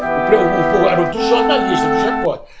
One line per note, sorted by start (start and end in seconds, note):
0.00 1.12 E3
0.00 1.13 B3
0.00 1.13 G4
0.00 1.14 E5
1.12 2.25 A3
1.12 2.25 C4
1.12 2.25 A4
1.12 2.25 F#5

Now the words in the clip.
O, o, o- era dos jornalistas, dos repórteres.